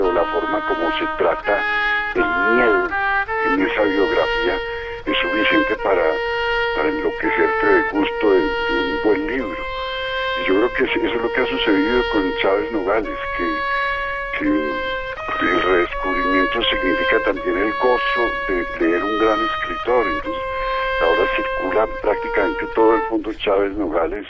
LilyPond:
\new Staff \with { instrumentName = "oboe" } { \time 4/4 \tempo 4 = 83 dis'2 gis'4 f'4 | g'8 a'8 ais'2 c''4 | ais'2 a'4 ais'4~ | ais'4 c''2 ais'4~ |
ais'2 cis''2 | c''4 dis''4 cis''4 c''4 | cis''2 dis''4. cis''8 | c''2~ c''8 ais'4 a'8 | }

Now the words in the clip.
o la forma como se trata el miedo en esa biografía es suficiente para para enloquecerte de gusto de, un buen libro. Y yo creo que eso es lo que ha sucedido con Chávez Nogales que que el redescubrimiento significa también el gozo de leer un gran escritor. Entonces ahora circula prácticamente todo el fondo Chávez Nogales